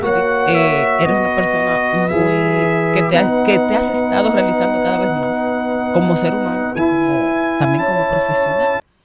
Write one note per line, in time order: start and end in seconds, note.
0.00 1.03 A#3
0.00 2.09 F#4
0.00 1.06 C#5
0.00 0.54 F#5
0.54 1.05 E5
1.05 2.08 B3
1.05 7.78 B4
1.05 2.08 D#5
2.08 3.11 E3
2.08 3.13 G#4
2.08 3.11 E5
3.11 6.73 B3
3.11 6.75 D#4
3.11 6.75 F#5
6.75 7.77 E4
6.75 8.80 E4
6.75 7.78 G#5
7.77 8.80 C#4
7.77 8.80 C#5
7.77 8.80 A5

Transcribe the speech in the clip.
Judith, eh, eres una persona muy que te, ha- que te has estado realizando cada vez más como ser humano y como también como profesional,